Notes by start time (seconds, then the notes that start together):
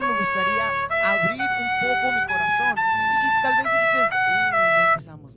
0.00 C#5
0.89 E5
1.38 F#5
2.28 G#5
2.76 A5
3.64 E5
4.10 F#5
4.52 E5